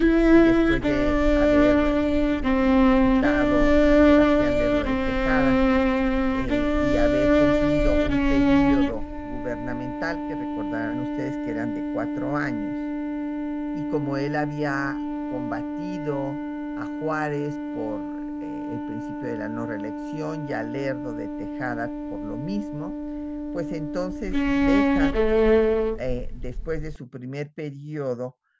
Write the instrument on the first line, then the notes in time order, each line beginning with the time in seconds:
viola
0.00 E4
0.83 D4
2.43 C4
3.22 D4
4.84 C4
6.49 D4
8.09 C#4
8.91 D4
24.32 C#4
25.14 A3